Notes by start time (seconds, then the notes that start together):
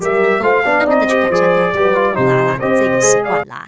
0.00 G3 G4 A#4 E5
0.41 A3 F4 C5 F5
0.64 B3 D4 D5
0.85 C4 D#4 D#5
1.07 G4 C5
1.29 F3 G#4 D5
1.72 G3 G4 B4
1.94 F4
2.14 C3 D#4 G4 C5
2.58 C4 G4 C5 D#5
3.01 G#3 G#4
3.24 D5 F5